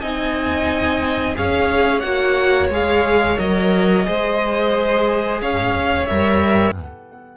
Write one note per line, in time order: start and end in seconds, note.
0.00 1.36 C4
0.00 1.34 D#4
0.00 1.35 D#5
0.00 1.35 G#5
1.34 2.03 C#4
1.34 2.01 G#4
1.34 4.06 C#5
1.34 1.99 F5
1.99 2.69 A#3
1.99 2.71 F#4
1.99 2.67 F#5
2.69 3.37 G#3
2.69 3.37 G#4
2.69 3.38 F5
3.37 4.06 F#3
3.37 4.04 A#4
3.37 5.40 D#5
4.04 5.41 G#3
4.04 6.06 G#4
4.04 5.41 C5
5.41 6.08 C#4
5.41 6.72 C#5
5.41 6.06 F5
6.06 6.72 G3
6.06 6.72 A#4
6.06 6.72 E5